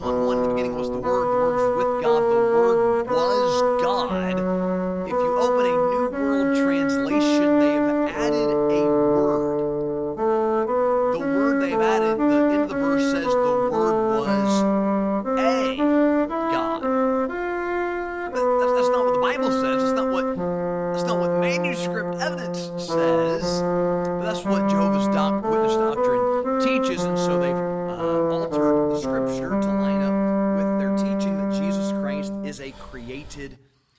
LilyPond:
\new Staff \with { instrumentName = "bassoon" } { \time 4/4 \tempo 4 = 59 b,4 b4 ais4 b4 | fis4 b4 cis'4 d'4 | d2 a8 b8 cis'8 a8 | d'8 cis'8 b8 a8 g4 c'8 d'8 |
e'8 c'8 f'4 b4 c'4 | f2~ f8 e8 f4 | g4 a8 b8 c'8 f4 e8 | d8 c8 g2. | }